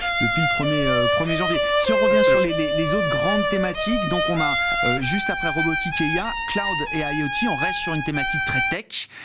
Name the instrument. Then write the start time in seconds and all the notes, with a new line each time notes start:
violin
0.00 F5
0.62 D5
1.26 D#5
1.54 D5
1.84 C5
2.48 D5
3.74 D#5
4.36 F5
5.01 G5
5.91 G#5
6.24 A#5
6.86 G#5
8.13 G5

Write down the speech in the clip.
depuis le 1er, 1er janvier. Si on revient sur les, les, autres grandes thématiques, donc on a juste après robotique et IA, cloud et IoT, on reste sur une thématique très tech,